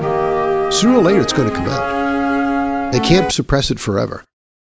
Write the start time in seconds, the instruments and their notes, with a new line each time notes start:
0.00 double bass D#3, clarinet A#3, viola G4, flute D#5
0.82 double bass G#3, clarinet C4, viola G#4
1.03 double bass A#3, clarinet C#4
1.26 double bass C4, clarinet D#4
1.46 double bass G#3, clarinet C4
1.67 double bass C#4, clarinet C#4, flute F5
2.91 double bass A3, viola A4, flute F#5
3.12 double bass G#3, viola B4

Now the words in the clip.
Sooner or later, it's going to come out. They can't suppress it forever